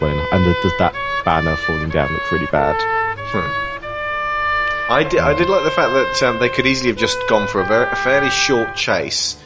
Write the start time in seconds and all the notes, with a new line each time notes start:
0.00 B4
0.93 C#5
1.23 D5
1.89 C#5
2.54 A4
3.16 C#5
3.82 D5
5.02 C5
6.96 B4
7.56 G4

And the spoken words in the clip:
well enough, and the, the, that banner falling down looked really bad. Hmm. I did, I did like the fact that um, they could easily have just gone for a, very, a fairly short chase